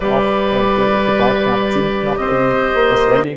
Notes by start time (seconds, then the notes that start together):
0.00 G3 G4 B4 D5
2.16 C4 C5 D#5
2.74 A#3